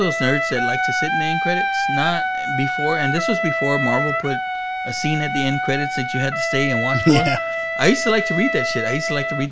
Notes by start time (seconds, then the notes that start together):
0.00 E5
0.55 F#5
1.07 G5
2.13 F#5
3.17 E5
4.23 F#5
6.31 E5
7.12 F5
7.35 E5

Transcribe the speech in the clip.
those nerds that like to sit in the end credits, not before. And this was before Marvel put a scene at the end credits that you had to stay and watch for. Yeah. I used to like to read that shit. I used to like to read